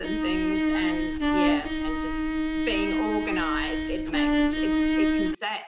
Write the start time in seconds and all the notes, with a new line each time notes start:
0.03 D#4
1.20 D4
1.65 D#4
4.12 D4
4.52 D#4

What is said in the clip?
and things, and yeah, and just being organized it makes it it can say